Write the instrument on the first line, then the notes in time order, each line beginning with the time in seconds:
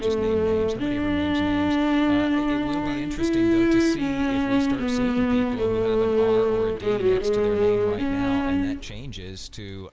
viola
0.00 A3
0.79 D4
3.19 E4
3.98 C#4
4.79 B3
5.58 A3
6.81 G#3
6.99 F#3
7.20 G#3
7.98 C#4